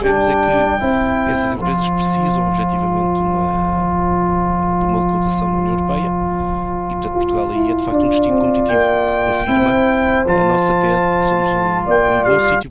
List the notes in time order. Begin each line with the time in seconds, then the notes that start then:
0.00 G3 D4 D5 G5
0.79 C4 E4 C5
1.58 F3 F4 A5
7.14 F4
7.52 E4
7.89 D4 D5
8.28 C4
8.67 A#3 G5
9.46 C4 E4 C5
10.25 F3 F4 A5
11.85 A#3 D5 G5
12.24 G3 F5